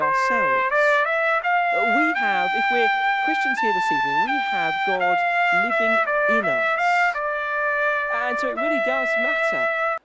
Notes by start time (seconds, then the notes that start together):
0.00 C5
0.70 D5
1.05 E5
1.43 F5
2.14 G5
3.56 A5
4.27 G5
5.00 F5
5.69 E5
6.06 D5
6.43 E5
6.77 F5
7.14 D5
8.56 E5